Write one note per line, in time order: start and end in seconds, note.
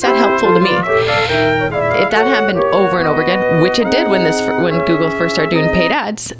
0.01 0.42 C4
0.01 0.43 E4
0.01 0.42 G4
0.01 0.63 C5
0.42 0.85 F3
0.42 0.86 F4
0.42 0.63 A4
0.63 0.83 B4
0.63 0.82 D5
0.82 1.29 A3
0.82 1.07 G4
0.82 1.05 C#5
0.82 1.03 E5
1.05 1.27 A4
1.05 1.26 D5
1.05 1.28 F5
1.27 1.68 D#3
1.27 1.70 A#4
1.27 1.58 E5
1.27 1.70 G5
1.58 1.68 C#5
1.68 2.11 G#3
1.68 2.13 E4
1.68 2.15 D5
1.68 1.81 F5
1.81 1.90 E5
1.90 2.10 F5
2.10 2.53 A3
2.10 2.55 F#4
2.10 2.97 C#5
2.10 2.53 F#5
2.54 2.97 A#3
2.54 2.76 G4
2.54 2.99 C#5
2.76 3.80 F#4
2.97 3.84 B3
2.97 3.82 B4
2.97 3.84 D#5
3.80 4.69 C4
3.80 4.66 D#4
3.80 5.94 G#4
3.80 4.69 F#5
4.67 5.51 C#4
4.67 5.50 C#4
4.67 5.54 E5
5.50 5.93 C4
5.50 5.94 D#4
5.50 5.94 D#5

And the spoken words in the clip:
that helpful to me? if that happened over and over again, which it did when this when Google first started doing paid ads,